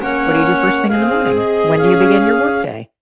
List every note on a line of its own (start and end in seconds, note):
0.00 0.90 A#3
0.00 0.88 C#4
0.00 0.89 C#5
0.00 0.87 F#5
0.87 1.78 C4
0.87 2.65 G#4
0.87 1.31 F5
1.36 1.78 D#5
1.78 2.65 C#4
1.78 2.65 F5